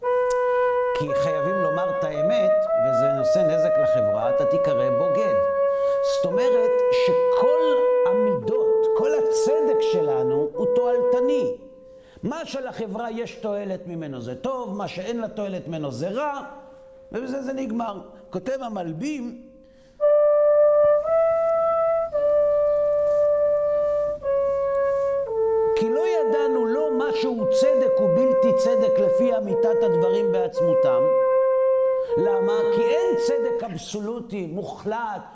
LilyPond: \new Staff \with { instrumentName = "horn" } { \time 4/4 \tempo 4 = 57 b'4 cis''4 dis''8 e''8 dis''4 | cis''2 b'2 | a'2 b'4 c''4~ | c''1~ |
c''2. d''4 | e''4 d''2 cis''4 | a'2 c''2 | ais'4 c''4. ais'4. | }